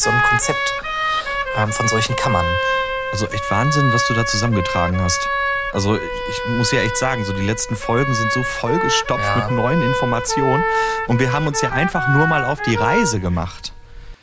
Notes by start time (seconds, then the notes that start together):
0.01 G#4
0.41 C#5
0.82 D#5
1.24 C#5
1.45 C5
1.67 C#5
2.08 C5
3.30 C#5
4.51 C5
4.92 C#5
5.73 B4
7.80 C#5
8.65 A4
9.04 C#5
9.47 B4
10.28 A4
11.08 B4
11.52 A4
11.70 G4
11.93 F#4
12.57 G#4
12.73 A#4